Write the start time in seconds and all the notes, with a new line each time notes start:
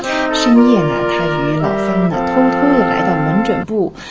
0.00 C4 D#4 G4 D#5
0.29 A4
0.51 A#3 F4 A#4 D5
1.58 G3 G4 E5
2.09 F3 C4 A4 F5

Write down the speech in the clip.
深夜呢，他与老方呢偷偷的来到门诊部